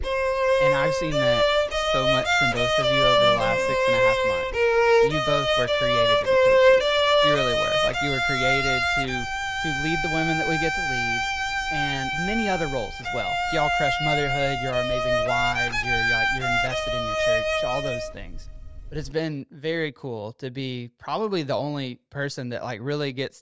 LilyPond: \new Staff \with { instrumentName = "violin" } { \time 4/4 \tempo 4 = 106 c''2 d''4 dis''4 | f''8 dis''8 d''4 c''2 | ais'4 dis''4 d''4 c''4 | d''4 dis''4 f''2 |
g''1~ | g''2. f''4~ | f''2 dis''4 f''8 g''16 gis''16 | g''4 f''8 dis''2~ dis''8 | }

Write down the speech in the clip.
And I've seen that so much from both of you over the last Mhm. six and a half months. You both were created to be coaches. You really were. Like you were created to to lead the women that we get to lead and many other roles as well. Y'all crush motherhood, you're amazing wives, you're you're you're invested in your church, all those things but it's been very cool to be probably the only person that like really gets